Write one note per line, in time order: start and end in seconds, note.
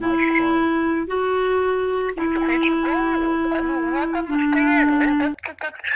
0.00 1.07 E4
1.07 2.14 F#4
2.16 4.27 E4
4.27 5.34 D4